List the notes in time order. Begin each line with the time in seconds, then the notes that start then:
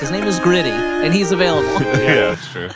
0.00 C4 D#4 D#5 G#5
0.59 D4 F4
1.19 D#4 G4 A#4 G5
1.78 G#4 C5